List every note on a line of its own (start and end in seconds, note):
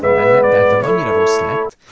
0.00 0.84 G#3
0.00 0.84 B3
0.00 0.86 B4
0.00 0.42 E5
0.42 0.82 D5
0.82 1.69 A3
0.82 1.69 E4
0.82 1.70 A4
0.82 1.67 C#5